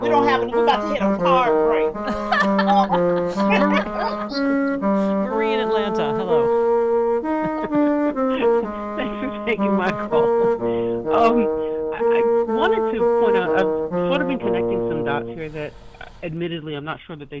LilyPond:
\new Staff \with { instrumentName = "bassoon" } { \time 4/4 \tempo 4 = 125 ais,4 ais8 gis8 g8 f8 dis4 | gis4 g4 f4 g4 | gis4 cis'4 g4 a4~ | a4 ais2 dis'4 |
d'4 c'8 ais8 gis2 | g8 gis8 ais4 ais,4 dis4~ | dis4 ais4 a4 ais4 | dis4 f4 ais,2 | }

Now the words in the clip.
We don't have any. We're about to hit a hard break. Marie, Marie in Atlanta. Hello. Thanks for taking my call. Um, I, I wanted to point out I've sort of been connecting some dots here that, uh, admittedly, I'm not sure that they